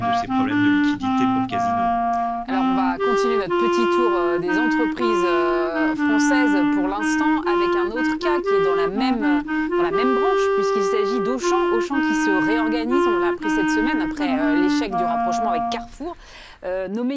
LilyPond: \new Staff \with { instrumentName = "clarinet" } { \time 4/4 \tempo 4 = 121 ais8 c'8 d'4 c'4 ais4~ | ais4 c'4 g'4 f'4~ | f'4 dis'4 f'4. dis'8 | d'2 dis'4 f'4 |
dis'8 f'8 g'4 c'8 d'8 dis'8 f'8 | g'2. f'4 | dis'2 f'4 dis'4~ | dis'8 d'16 c'16 d'4 ais2 | }